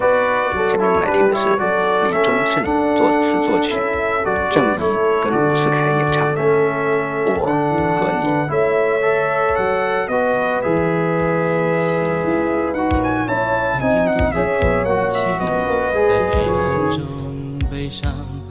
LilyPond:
<<
  \new Staff \with { instrumentName = "trumpet" } { \time 4/4 \tempo 4 = 113 d''4. cis''8 b'8 cis''8 d''4 | e''4 fis''2 e''4 | d''4 cis''4 d''2 | e''2 fis''2 |
e''2 fis''4 dis''4 | e''1 | fis''8 gis''8 a''4 gis''8 fis''8 e''4 | fis''8 e''8 dis''2 cis''4 | }
  \new Staff \with { instrumentName = "horn" } { \time 4/4 b'4 a'4 g'4 a'4~ | a'1~ | a'8 b'8 a'2.~ | a'2.~ a'8 b'8 |
cis''2. b'4~ | b'1~ | b'4 cis''4 dis''4 cis''4~ | cis''4 b'2. | }
  \new Staff \with { instrumentName = "trombone" } { \time 4/4 fis'4. e'8 d'8 e'8 fis'4 | cis'4 d'2 e'4 | fis'4 e'4 fis'2 | cis'2 d'2 |
e'4 a'2 fis'4 | gis'1 | fis'4 e'4 dis'4 gis'4 | fis'2 gis'2 | }
  \new Staff \with { instrumentName = "tuba" } { \time 4/4 b4 fis4 g4 fis4 | a4 d'2 cis'4 | fis8 g8 a4 d2 | a2 d8 e8 fis8 d8 |
a2 fis4 b4 | e2. e'4 | dis'4 cis'4 c'4 cis'8 b8 | ais4 b8 ais8 gis8 fis8 f8 dis8 | }
>>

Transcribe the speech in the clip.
下面我们来听的是李宗盛作词作曲，郑怡跟伍思凯演唱的《我和你》。曾经独自叹息，曾经独自哭泣，在黑暗中悲伤